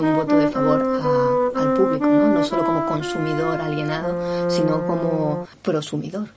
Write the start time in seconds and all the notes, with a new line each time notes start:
0.00 D#4
0.26 D4
0.53 C4
1.01 B3
1.53 C4
1.99 D4
2.50 E4
2.99 F4
4.00 F3